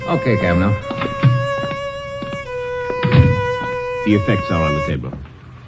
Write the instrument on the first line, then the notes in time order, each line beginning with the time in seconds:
violin
0.00 C5
0.81 C#5
2.45 B4
4.09 C#5